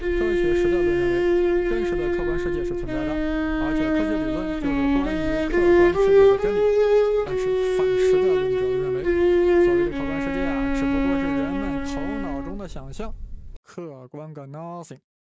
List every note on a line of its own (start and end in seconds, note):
0.00 2.86 F4
2.86 4.62 D#4
4.62 5.05 C#4
5.05 5.49 D#4
5.51 5.94 F4
5.94 6.38 G4
6.38 7.26 G#4
7.27 9.03 F#4
9.03 9.90 F4
9.90 12.55 C#4